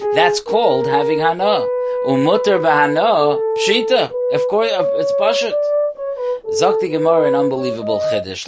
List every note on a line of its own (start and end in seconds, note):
0.00 0.42 G#4
0.46 1.37 A#4
1.37 3.16 B4
3.16 4.08 A4
4.10 4.56 B4
4.59 5.48 C#5
5.48 5.94 D5
5.95 6.16 C#5
6.16 6.39 B4
6.44 6.88 A4
6.88 7.54 B4
7.54 7.77 C#5
7.79 8.24 D#5